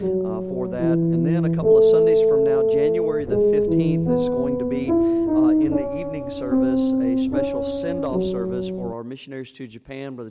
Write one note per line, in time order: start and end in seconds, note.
0.00 0.79 F#3
0.79 1.60 E3
1.62 3.24 A3
3.29 3.67 G#3
3.67 4.05 E3
4.05 4.86 B3
4.88 5.26 E4
5.26 5.67 D#4
5.71 6.50 C#4
6.50 7.31 C4
7.32 8.12 C#4
8.12 8.93 F#3